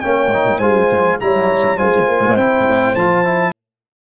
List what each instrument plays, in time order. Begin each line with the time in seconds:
0.00 tuba A#3, trombone C#4, horn C#5, trumpet G5
0.33 trombone D#4
0.58 tuba G#3, trombone F4, horn C5, trumpet G#5
1.20 tuba G3, trombone E4, horn C#5, trumpet A#5
1.77 tuba G#3, trombone F4, horn C5, trumpet G#5
2.07 tuba A#3
2.35 tuba C4, trombone E4, trumpet G5
2.94 tuba F3, trombone F4, trumpet A5
3.24 trombone E4